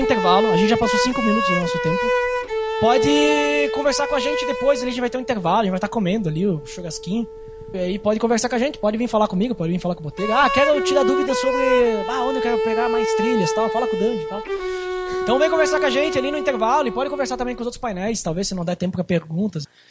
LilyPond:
\new Staff \with { instrumentName = "violin" } { \time 4/4 \tempo 4 = 109 a'4. b'8 cis''4 b'4~ | b'8 a'2~ a'8 b'4~ | b'4 a'2.~ | a'1~ |
a'2~ a'8 cis''4 fis'8~ | fis'8 b'4 a'2~ a'8~ | a'2~ a'16 g'16 fis'4.~ | fis'1 | }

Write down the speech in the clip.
intervalo. A gente já passou cinco minutos do nosso tempo. Pode conversar com a gente depois, ali a gente vai ter um intervalo, a gente vai estar comendo ali o churrasquinho. E aí pode conversar com a gente, pode vir falar comigo, pode vir falar com o Botega. Ah, quero tirar dúvidas sobre ah, onde eu quero pegar mais trilhas tal, fala com o Dandy e tal. Então vem conversar com a gente ali no intervalo e pode conversar também com os outros painéis, talvez se não der tempo para perguntas.